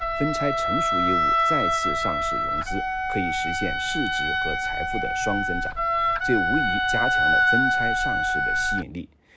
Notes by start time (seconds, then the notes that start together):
0.00 E5
2.65 F#5
5.76 E5
6.19 F#5